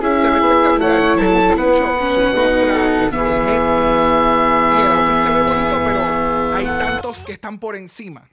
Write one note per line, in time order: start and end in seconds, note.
0.00 0.40 C#4
0.00 1.96 E4
0.00 0.78 G#4
0.00 0.80 E5
0.40 0.77 B3
0.77 1.16 A3
0.77 1.19 C#5
0.77 1.16 F#5
1.16 1.55 F#3
1.16 1.58 A4
1.16 1.55 A5
1.55 2.30 B3
1.55 2.73 B4
1.55 3.11 F#5
1.99 2.36 C#4
2.30 3.08 B2
2.30 3.11 D#4
2.73 3.12 A4
3.11 7.01 E3
3.11 7.01 B3
3.11 6.65 G#4
3.11 6.62 E5
6.64 7.01 A4
6.64 7.01 F#5